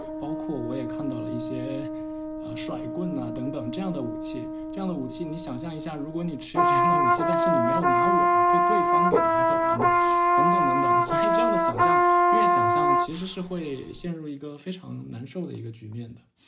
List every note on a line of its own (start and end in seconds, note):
0.00 6.52 D#4
6.56 7.18 F4
7.18 7.82 E4
7.82 9.12 F4
9.14 9.79 E4
9.81 11.09 F4
11.09 11.74 E4
11.78 13.08 F4